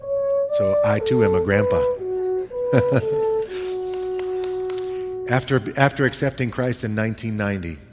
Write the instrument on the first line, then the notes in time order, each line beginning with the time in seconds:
horn
0.00 C#5
0.48 D5
0.97 A4
1.47 B4
1.97 F#4
2.50 B4
2.98 A4
3.48 F#4